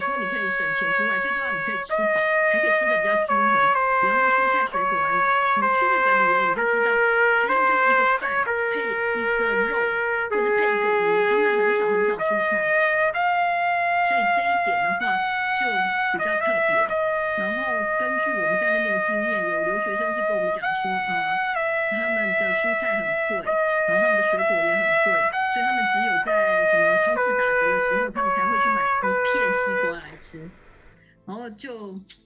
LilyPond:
\new Staff \with { instrumentName = "trumpet" } { \time 4/4 \tempo 4 = 64 cis''2 dis''4. cis''8 | c''4 cis''4 c''4 ais'4 | c''8. cis''16 ais'2 gis'4~ | gis'4 dis''4 f''2 |
fis''4~ fis''16 dis''16 e''8 dis''2~ | dis''2 fis''4 e''4~ | e''4 dis''4 e''4 fis''4 | dis''4 b'4 cis''4 b'4 | }